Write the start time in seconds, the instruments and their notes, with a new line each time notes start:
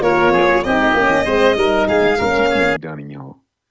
0.00 tuba A#3, horn F4, oboe A#4, violin C#5
0.32 oboe G#4
0.63 tuba C4, horn D#4, oboe G4, violin D#5
0.94 tuba A#3, horn C#4
1.24 tuba G#3, horn C4, oboe C5
1.55 tuba G3, horn D#4, oboe A#4
1.88 tuba G#3, oboe G#4, violin F5
2.18 tuba A#3, horn C#4, oboe A#4
2.49 oboe G#4